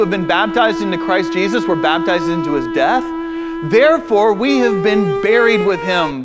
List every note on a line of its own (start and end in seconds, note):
0.00 4.44 E4
4.44 5.27 G4
5.27 5.69 G#4
5.72 6.12 A#4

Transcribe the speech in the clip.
have been baptized into Christ Jesus were baptized into his death? Therefore, we have been buried with him